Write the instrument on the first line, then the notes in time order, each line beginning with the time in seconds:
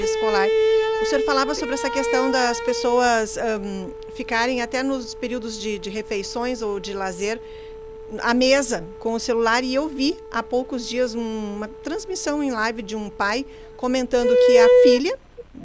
violin
0.00 A4
1.59 A#4
3.16 A4
14.21 B4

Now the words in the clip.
escolar. O senhor falava sobre essa questão das pessoas um, ficarem até nos períodos de, de refeições ou de lazer à mesa com o celular e eu vi há poucos dias uma transmissão em live de um pai comentando que a filha,